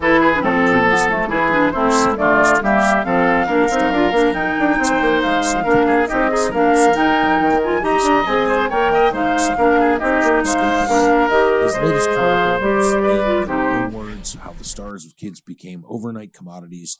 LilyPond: <<
  \new Staff \with { instrumentName = "flute" } { \time 4/4 \tempo 4 = 138 b'4 a'2 b'4 | c''4 d''4 e''4 f''4~ | f''2 g''2 | f''2 dis''4 f''4 |
g''4. gis''8 ais''4 gis''4 | g''4 f''2 dis''4 | f''2 dis''2 | f''4 d''2 c''4 | }
  \new Staff \with { instrumentName = "oboe" } { \time 4/4 a'8 gis'8 a'2 gis'4 | e'4 f'4 g'4 a'4 | ais'2. c''4~ | c''4 ais'8 gis'8 g'8 dis'8 ais'4~ |
ais'2 dis''4. c''8 | cis''8 dis''8 c''4 ais'8 gis'8 g'4 | c''4 ais'2 c''4~ | c''2 b'4 g'4 | }
  \new Staff \with { instrumentName = "clarinet" } { \time 4/4 e'8. d'16 c'4 b8 a8 e'8 d'8 | c'4 a4 ais4 c'4 | d'8 dis'8 f'8 d'8 dis'2~ | dis'4 d'4 dis'8 gis'8 d'4 |
dis'4. f'8 g'4 gis'4 | ais'4 dis'4 d'4 dis'4~ | dis'4 d'4 g'4 gis'4~ | gis'4 g'4. f'8 dis'4 | }
  \new Staff \with { instrumentName = "bassoon" } { \time 4/4 e4 f2 e4 | a4 d4 g4 f4 | ais8 c'8 d'8 ais8 dis'8 d'8 c'8 ais8 | gis4 ais4 c'4 ais4 |
dis'4 dis4 dis'8 d'8 c'4 | ais4 gis4 ais4 c'8 ais8 | gis4 ais4 dis4 gis4 | f4 g2 c4 | }
>>